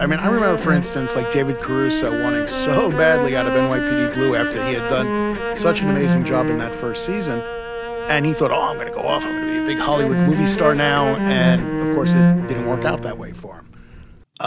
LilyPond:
\new Staff \with { instrumentName = "cello" } { \time 4/4 \tempo 4 = 145 f8 g8 a8 f8 ais2 | dis'4 d'4 c'4 b4 | c'4 d'4 dis'8 d'8 c'8 ais8 | gis4 ais8 gis8 g8 f8 dis4 |
ais1~ | ais2 dis'2 | a8 f8 g8 a8 ais8 a8 g8 f8 | dis4 f4 ais,2 | }